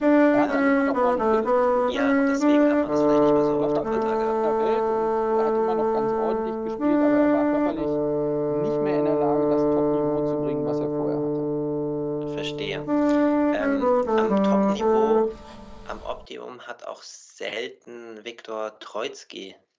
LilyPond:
\new Staff \with { instrumentName = "bassoon" } { \time 4/4 \tempo 4 = 126 d'4 cis'4 b8 a8 b4 | cis'4 d'4 d2 | a1~ | a2~ a16 d'4.~ d'16~ |
d'16 d2.~ d8.~ | d1~ | d2. d'4~ | d'8 cis'8 b8 a8 g4 a4 | }